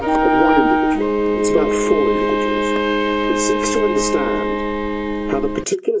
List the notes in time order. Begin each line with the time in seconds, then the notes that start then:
0.00 D#4 A#4 G5
0.93 G#3 C5 G#5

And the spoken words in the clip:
of one individual, it's about four individuals. It seeks to understand how the particular